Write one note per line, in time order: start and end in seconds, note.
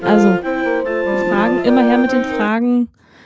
0.00 0.42 F3
0.00 0.42 F4
0.00 0.41 A4
0.00 0.41 F5
0.41 0.64 C4
0.41 0.83 E4
0.41 1.43 C5
0.41 0.83 G5
0.64 0.83 A#3
0.83 1.04 A3
0.83 2.07 F4
0.83 1.66 A5
1.04 1.25 G3
1.26 1.65 F3
1.43 1.53 D5
1.56 1.65 E5
1.65 2.06 A#3
1.65 2.06 D5
1.65 2.48 G5
2.06 2.47 C4
2.06 2.48 D#4
2.06 2.26 C5
2.29 2.48 A#4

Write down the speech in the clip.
Also Fragen, immer her mit den Fragen.